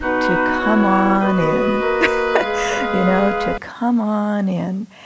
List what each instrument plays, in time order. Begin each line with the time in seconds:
0.00 bassoon B2, clarinet D#4, oboe F#4, flute B4
0.59 clarinet E4, flute C#5
1.20 bassoon B3, clarinet F#4, oboe B4, flute D#5
1.80 bassoon A#3
2.39 bassoon G#3, clarinet G#4, flute F5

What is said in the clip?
to come on in, you know, to come on in.